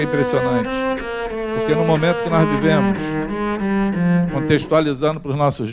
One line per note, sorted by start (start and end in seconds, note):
0.00 0.64 B3
0.64 0.97 C4
0.99 1.29 A#3
1.29 1.95 A3
1.97 2.30 A#3
2.30 2.61 G#3
2.61 2.94 G3
2.97 3.29 D#3
3.29 3.59 G#3
3.59 3.92 G3
3.95 4.27 F3
4.27 4.60 D#3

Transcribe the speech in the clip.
é impressionante? Porque no momento que nós vivemos, contextualizando para os nossos